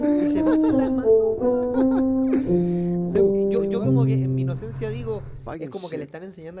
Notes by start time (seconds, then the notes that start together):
0.00 D4
0.36 D#4
0.71 C4
1.03 A3
1.40 B3
1.74 C4
2.47 F3
3.13 G3
3.83 C3